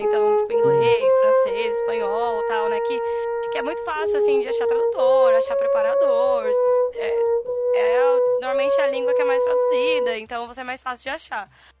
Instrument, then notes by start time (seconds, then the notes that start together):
horn
0.00 G#4
0.50 A#4
1.00 C5
1.47 A#4
3.96 G#4
4.46 A#4
4.95 C5
5.44 C#5
6.41 B4
6.94 A#4
7.45 B4
8.43 C#5
8.92 B4